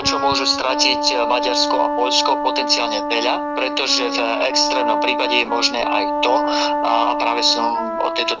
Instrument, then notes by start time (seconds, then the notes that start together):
trombone
0.00 C#4
0.65 D4
3.84 C#4
4.48 D4
5.47 C#4
5.82 D4
7.74 E4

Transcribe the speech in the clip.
čo môžu stratiť Maďarsko a Polsko? Potenciálne veľa, pretože v extrémnom prípade je možné aj to, a práve som o tejto